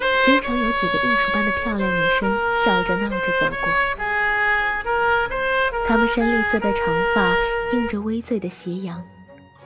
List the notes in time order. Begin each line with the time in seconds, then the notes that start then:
0.00 C5
0.42 C#5
1.78 C5
2.21 A#4
3.10 C5
3.51 C#5
3.98 G#4
4.84 A#4
5.30 C5
5.72 A#4
6.19 G#4
6.60 A#4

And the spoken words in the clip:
经常有几个艺术班的漂亮女生笑着闹着走过。她们深绿色的长发映着微醉的斜阳，